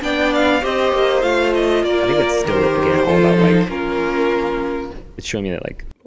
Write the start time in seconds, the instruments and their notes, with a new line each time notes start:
0.00 cello B3, viola D4, violin D5 G5
0.34 violin F5
0.61 cello C4, viola G4, violin C5 D#5
0.92 cello A#3
1.21 cello A3, viola F4, violin F5
1.54 violin D#5
1.83 cello A#3, violin A#4 D5
2.45 cello D#3, viola G4, violin C5
3.05 cello F3, viola F4, violin A4
3.36 viola D#4
3.67 cello A#3, viola C#4, violin F4 A#4